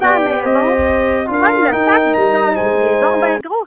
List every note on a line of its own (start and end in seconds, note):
0.00 0.44 B3
0.00 1.26 G4
0.00 0.42 D5
0.00 0.43 G5
0.42 1.29 C4
0.42 1.27 C5
0.42 1.30 D#5
1.26 1.71 D4
1.26 1.68 F4
1.26 2.54 A#4
1.32 1.72 F5
1.69 3.39 D#4
1.69 2.15 D#4
1.69 2.13 G5
2.13 2.58 G3
2.13 2.55 A#5
2.54 3.39 C5
2.54 3.40 G#5
2.60 3.41 G#3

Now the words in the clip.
à la maison, je pogne le sac, je dis, Colin, il est donc bien gros,